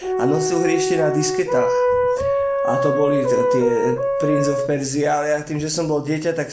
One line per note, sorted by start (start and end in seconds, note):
0.01 1.46 F#4
1.46 2.17 B4
2.17 3.24 C#5
3.24 3.60 B4
3.60 3.96 A#4
3.97 4.69 C#5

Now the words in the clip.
a nosil hry ešte na disketách. A to boli tie Prince of Persia, ale ja tým, že som bol dieťa, tak